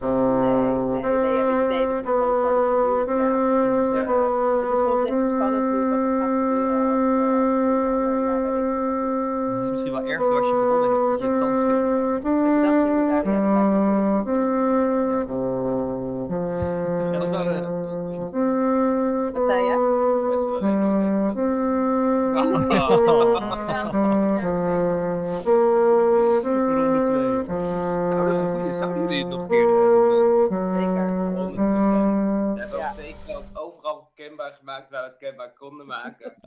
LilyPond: \new Staff \with { instrumentName = "bassoon" } { \time 4/4 \tempo 4 = 59 c4 c'4 b4 c'4 | b4 c'2.~ | c'2 b4 c'4 | d'4 g4 c'4 c4 |
f2 c'4 b4~ | b16 g8. c'4. ais8 gis8 g8 | f4 ais4 c'4 f4~ | f4 ais4 fis4 g4 | }